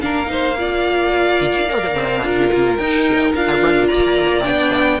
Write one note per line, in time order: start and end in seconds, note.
0.00 1.94 A#3
0.00 0.26 D4
0.00 0.30 A#4
0.00 2.76 F5
0.26 0.53 D#4
0.26 0.58 C5
0.58 1.68 F4
0.58 2.25 D5
1.68 2.23 A#4
1.94 2.21 C4
2.21 2.49 D4
2.21 2.79 F4
2.21 3.89 A#4
2.52 2.77 A#3
2.76 3.33 D#4
2.76 3.35 D#4
2.76 3.32 G5
3.35 3.90 D4
3.35 4.43 F4
3.35 3.87 F5
3.87 4.45 A#3
3.87 4.99 D5
3.87 4.42 A#5
4.43 4.99 B3
4.43 4.98 D4
4.43 4.99 G5